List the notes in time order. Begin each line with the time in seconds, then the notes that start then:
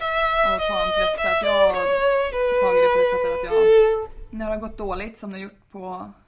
0.00 E5
0.58 D#5
1.17 E5
1.43 D5
1.73 C#5
2.32 B4
3.48 A4